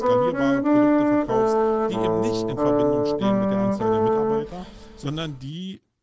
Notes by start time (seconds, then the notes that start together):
0.00 B3
0.32 C#4
0.62 D4
1.27 A3
1.89 A2
2.55 D3
3.19 G3
3.78 A3